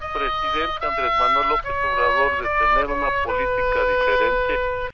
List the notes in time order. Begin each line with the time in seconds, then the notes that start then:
0.00 D#5
0.80 E5
1.64 C#5
2.43 D5
2.87 C#5
3.28 B4